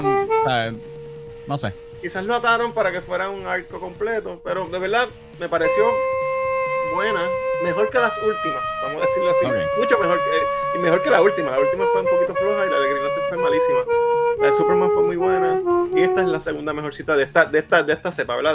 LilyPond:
\new Staff \with { instrumentName = "saxophone" } { \time 4/4 \tempo 4 = 117 g'8 a'8 ais'2.~ | ais'1~ | ais'2. c''4~ | c''2.~ c''8 dis''8~ |
dis''4. c''4 cis''4.~ | cis''2~ cis''8 c''8 ais'8 c''8 | cis''2 b'4 ais'4 | gis'4. fis'4 f'8 fis'4 | }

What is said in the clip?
hubiesen, o sea, no sé. Quizás lo ataron para que fuera un arco completo, pero de verdad me pareció buena. Mejor que las últimas, vamos a decirlo así. Mucho mejor que, y mejor que la última. La última fue un poquito floja y la de Green Lantern fue malísima. La de Superman fue muy buena. Y esta es la segunda mejor cita de esta, de esta, de esta cepa, ¿verdad?